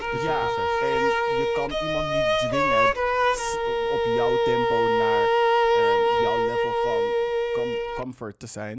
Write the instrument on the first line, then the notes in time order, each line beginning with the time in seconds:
violin
0.00 A#4
1.70 D#5
2.52 C#5
2.95 B4
3.37 A#4